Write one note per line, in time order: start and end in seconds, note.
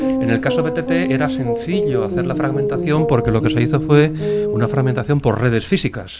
0.00 0.42 C4
0.44 0.86 B3
0.86 1.45 C4
1.45 1.66 A#3
1.71 1.90 G#3
1.90 2.10 G3
2.10 2.31 F3
2.31 2.52 D#3
2.52 2.73 G#3
2.73 2.94 F3
2.95 3.37 A#3
3.37 4.19 D#3
4.19 5.02 G#3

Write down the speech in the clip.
En el caso de ATT era sencillo hacer la fragmentación porque lo que se hizo fue una fragmentación por redes físicas.